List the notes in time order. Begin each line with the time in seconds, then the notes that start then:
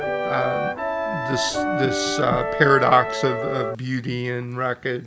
0.00 B3 G4 D5 G5
0.40 F#4
0.76 C#4 E4 E5 A5
1.52 D4 F#4 D5 F#5
1.87 G4
2.28 A3 A4 E5
3.04 C#5
3.40 G4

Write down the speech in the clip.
um this this uh, paradox of, of beauty and wreckage.